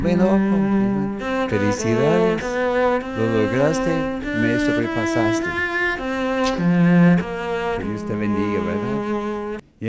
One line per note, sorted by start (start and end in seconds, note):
0.01 1.19 G3
1.19 1.49 C4
1.50 1.78 B3
1.78 2.38 A3
2.41 3.01 B3
3.01 4.21 C4
4.23 4.83 D4
4.83 5.42 E4
5.42 5.98 F4
5.98 6.58 C4
6.58 7.18 F3
7.20 7.80 A#3
7.82 9.59 G#3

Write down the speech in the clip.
me enojo. Felicidades, lo lograste, me sobrepasaste. Que Dios te bendiga, ¿verdad? Y